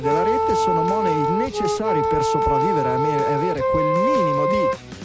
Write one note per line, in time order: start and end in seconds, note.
0.00 1.49 A4
1.50 1.79 G#4
1.81 3.57 A4
3.57 4.76 C5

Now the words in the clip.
della rete, sono money necessari per sopravvivere e avere quel minimo di